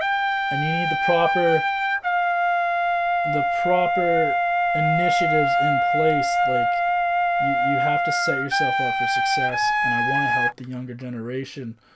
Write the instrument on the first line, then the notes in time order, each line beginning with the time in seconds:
trumpet
0.00 G5
2.02 F5
8.50 G5
9.51 G#5